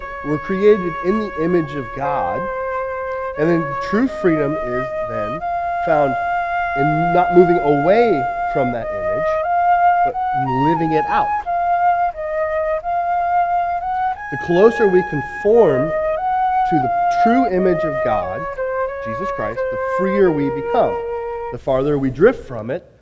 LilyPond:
\new Staff \with { instrumentName = "flute" } { \time 4/4 \tempo 4 = 89 cis''2. c''4~ | c''4 cis''4 dis''2 | f''1~ | f''4 dis''4 f''4 fis''8 ais''8 |
gis''4 f''4 dis''4 f''4~ | f''8 fis''8 gis''2 dis''4 | fis''4 f''4 dis''4 cis''8 c''8 | cis''4 c''4 ais'2 | }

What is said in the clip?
were created in the image of God, and then true freedom is then found in not moving away from that image, but living it out. The closer we conform to the true image of God, Jesus Christ, the freer we become. The farther we drift from it,